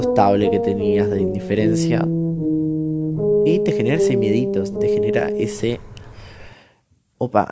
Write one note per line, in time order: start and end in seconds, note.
0.00 0.39 B3
0.42 0.78 A#3
0.78 1.17 G#3
1.18 1.58 F#3
1.59 2.37 E3
2.37 3.16 D#3
3.17 3.93 G#3
3.93 4.72 G3
4.74 5.53 G#3